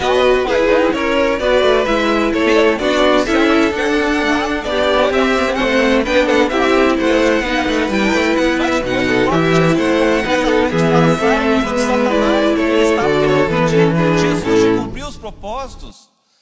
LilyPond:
<<
  \new Staff \with { instrumentName = "violin" } { \time 4/4 \tempo 4 = 129 dis''4 b'4 cis''4 d''4 | e''4 cis''4 d''4 e''4 | fis''2 d''4 e''4 | fis''4 g''8 fis''8 e''4 fis''4~ |
fis''4 g''4 fis''8 e''8 fis''4 | e''4 fis''2 e''4~ | e''2 d''4 cis''4 | d''8 cis''8 b'8 a'8 b'4 a'4 | }
  \new Staff \with { instrumentName = "violin" } { \time 4/4 b'4 gis'4 ais'4 b'4~ | b'4 a'4 fis'4 a'4~ | a'2 g'2 | c''4 b'8 a'8 g'4 c''4 |
b'2.~ b'8 a'8 | g'4 c''4 b'8 a'8 gis'4 | a'4 b'2 a'4~ | a'2 gis'4 e'4 | }
  \new Staff \with { instrumentName = "viola" } { \time 4/4 fis'4 e'2 fis'4 | e'2 d'4 e'4 | d'2. c'8 b16 c'16~ | c'4 d'4 e'2 |
dis'4 e'2 dis'4 | e'2 dis'4 b4 | c'4 b4 e'2 | fis'4 b8 cis'8 d'4 cis'4 | }
  \new Staff \with { instrumentName = "cello" } { \time 4/4 b4 e'8 dis'8 cis'4 b8 a8 | gis4 a4 b4 cis'4 | d'2 b4 c'4 | a4 b4 c'4 a4 |
b8 a8 g8 a8 b4 b,4 | e4 a4 b4 e4 | a4 gis2 a4 | d4 e2 a,4 | }
>>